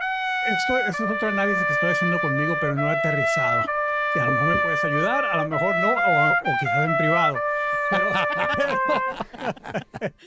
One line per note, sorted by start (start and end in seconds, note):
0.00 0.92 F#5
0.92 2.76 D5
2.76 3.66 E5
3.66 5.50 D5
5.51 5.95 E5
5.95 6.41 F5
6.44 6.65 G5
6.65 6.87 F5
6.87 7.33 E5
7.34 8.70 D5
8.70 9.16 C5